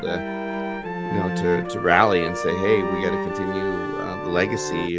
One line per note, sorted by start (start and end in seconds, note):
0.00 0.81 G3
0.00 0.82 E4
0.00 0.82 A#4
0.00 0.84 G5
0.82 1.65 F3
0.82 2.45 F4
0.82 1.63 A4
0.82 1.65 A5
1.63 2.46 A#3
1.63 4.46 D5
1.63 2.46 D5
2.45 3.27 G3
2.45 4.08 G4
2.45 3.27 A#5
3.28 4.08 D4
3.28 4.89 A5
4.08 4.89 D3
4.08 4.89 F#4
4.46 4.87 C5